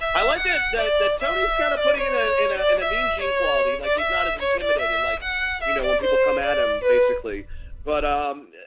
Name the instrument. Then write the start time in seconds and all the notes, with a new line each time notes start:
violin
0.00 E5
0.36 F#5
0.77 D5
1.20 E5
1.76 D5
1.98 C#5
2.57 D5
2.80 E5
3.19 C#5
3.83 D5
3.98 E5
4.39 C#5
4.61 D5
4.79 E5
5.21 F#5
5.60 E5
5.83 D5
6.01 C5
6.42 D5
6.81 B4